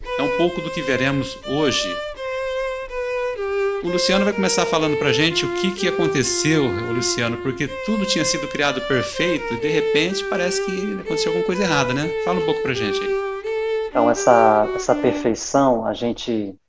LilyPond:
\new Staff \with { instrumentName = "violin" } { \time 4/4 \tempo 4 = 125 b'4 c''2 d''4~ | d''8 c''4. b'4 g'4 | c''4 ais'4 a'4 f'4 | g'4 f'2. |
c''2 d''4 c''8 ais'8 | a'4 g'2 a'4 | b'4 a'4. g'4. | a'4 d'8 g'4 fis'8 d'4 | }